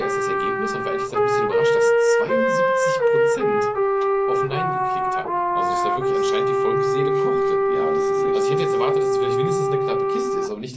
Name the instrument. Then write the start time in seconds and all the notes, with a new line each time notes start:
trombone
0.00 G4
1.14 G#4
1.51 A#4
2.28 C5
3.00 A#4
3.39 G#4
3.74 G4
4.50 F#4
5.27 F4
6.00 G4